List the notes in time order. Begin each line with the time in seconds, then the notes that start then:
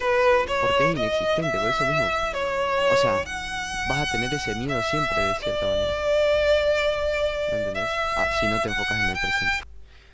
0.00 B4
0.47 C#5
0.95 D#5
1.42 E5
2.33 C#5
3.25 F#5
4.69 E5
5.41 D5
7.74 E5
8.67 F#5
9.14 G5